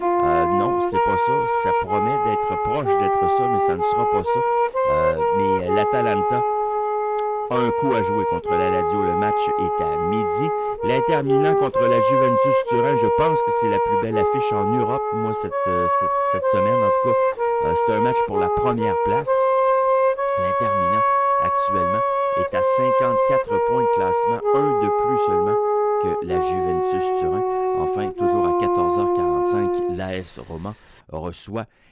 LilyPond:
\new Staff \with { instrumentName = "saxophone" } { \time 4/4 \tempo 4 = 64 f'4 ais'4 gis'4 g'4 | gis'8 ais'8 c''8 ais'8 gis'2 | ais'4 gis'2~ gis'8 ais'8 | g'8 c''4 ais'4. gis'4~ |
gis'8 cis''4 c''4 ais'4 gis'8 | ais'8 c''4 cis''2~ cis''8 | c''4 ais'4 gis'2 | fis'2 f'2 | }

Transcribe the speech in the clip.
Euh, non, c'est pas ça. Ça promet d'être proche d'être ça, mais ça ne sera pas ça. Euh, mais l'Atalanta a un coup à jouer contre la Lazio. Le match est à midi. L'Inter Milan contre la Juventus Turin, je pense que c'est la plus belle affiche en Europe, moi, cette, euh, cette, semaine. En tout cas, c'est un match pour la première place. L'Inter Milan, actuellement, est à 54 points de classement, un de plus seulement que la Juventus Turin. Enfin, toujours à 14h45, l'AS Roma reçoit